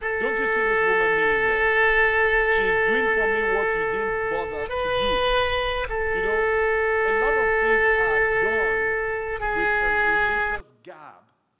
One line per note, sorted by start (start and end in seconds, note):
0.01 4.68 A4
4.68 5.86 B4
5.89 9.40 A4
9.40 10.57 G#4